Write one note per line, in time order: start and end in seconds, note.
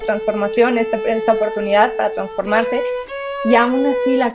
0.00 2.43 A4
2.45 3.06 B4
3.08 3.69 C#5
3.69 4.30 B4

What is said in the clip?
transformación, esta, esta oportunidad para transformarse, y aún así la